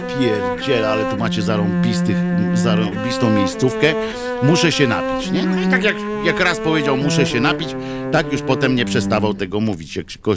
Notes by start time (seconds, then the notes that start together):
0.00 B3
0.60 C4
1.18 F3
2.94 C4
3.52 A3
4.11 B3
4.70 C4
5.23 F#3
5.84 G#3
6.43 A3
7.01 E3
7.29 D3
7.60 C3
8.20 D3
8.76 G2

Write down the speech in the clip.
pierdzielę, ale tu macie zarąbistych, zarąbistą miejscówkę, muszę się napić, nie? No i tak jak, jak raz powiedział, muszę się napić, tak już potem nie przestawał tego mówić. Jak tylko